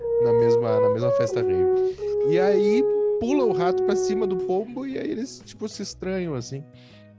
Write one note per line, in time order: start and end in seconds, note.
0.00 0.65 A#4
0.65 0.97 B4
0.99 1.28 C#5
1.28 1.94 F#4
1.98 3.24 G#4
3.24 4.55 F#4